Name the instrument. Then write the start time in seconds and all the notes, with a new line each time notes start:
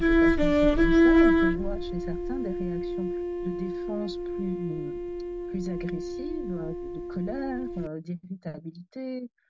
viola
0.00 E4
0.38 D4
0.77 E4
1.55 F4